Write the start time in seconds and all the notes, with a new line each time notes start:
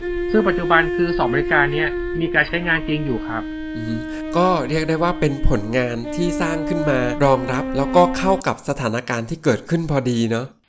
0.00 F4
2.42 D#4
6.02 D4
7.21 C4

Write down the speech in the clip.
ซึ่งปัจจุบันคือสองบริการเนี้ยมีการใช้งานจริงอยู่ครับอืมก็เรียกได้ว่าเป็นผลงานที่สร้างขึ้นมารองรับ แล้วก็เข้ากับสถานการณ์ที่เกิดขึ้นพอดีเนาะ